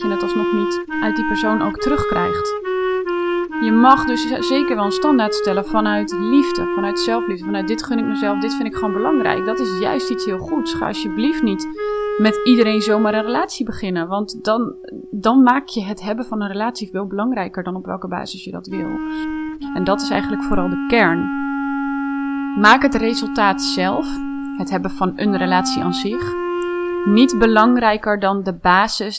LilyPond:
\new Staff \with { instrumentName = "clarinet" } { \time 4/4 \tempo 4 = 69 f'4 dis'4 gis'4 fis'8 f'8 | dis'4 f'8 fis'8 gis'8 dis'8 f'4~ | f'8 dis'8 cis'4 fis'2 | e'8 dis'4 gis'2 fis'8~ |
fis'1~ | fis'4. dis'4 cis'4.~ | cis'1~ | cis'4 c'4 f'2 | }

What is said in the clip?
je het alsnog niet uit die persoon ook terugkrijgt. Je mag dus zeker wel een standaard stellen vanuit liefde, vanuit zelfliefde, vanuit dit gun ik mezelf, dit vind ik gewoon belangrijk. Dat is juist iets heel goeds. Ga alsjeblieft niet met iedereen zomaar een relatie beginnen, want dan, dan maak je het hebben van een relatie veel belangrijker dan op welke basis je dat wil. En dat is eigenlijk vooral de kern. Maak het resultaat zelf, het hebben van een relatie aan zich, niet belangrijker dan de basis,